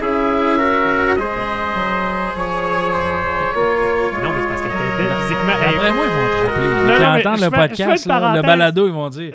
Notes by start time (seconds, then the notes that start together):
0.00 C#4 E4 G#4 E5
0.57 F#4 A#4
1.15 G#3 G#4 C5 D#5
1.74 F#3
2.35 F3 C#5
2.94 C5
3.53 A#3 F4 C#5
4.11 G#3
4.68 F#3 A#4 D#5
5.88 G#3 G#4 C5
6.47 F#4 A#4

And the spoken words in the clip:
Fait que c'était une de nos plus belles campagnes, d'ailleurs. Euh, non, mais c'est parce qu'elle était belle physiquement. D'après moi, ils vont te rappeler. Mais Non, non, mais entendent le fais- podcast, là, le balado, ils vont dire.